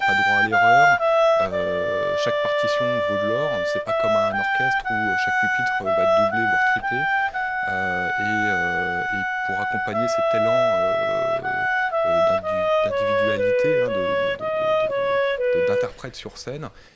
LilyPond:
\new Staff \with { instrumentName = "clarinet" } { \time 4/4 \tempo 4 = 121 g''4 f''4 e''4 d''4~ | d''2.~ d''8. e''16~ | e''8. g''4 fis''2 e''16~ | e''8. fis''4 g''4 fis''4~ fis''16~ |
fis''1 | e''2. fis''4 | e''4 dis''4 cis''4 b'4 | cis''4 dis''4 cis''4 b'4 | }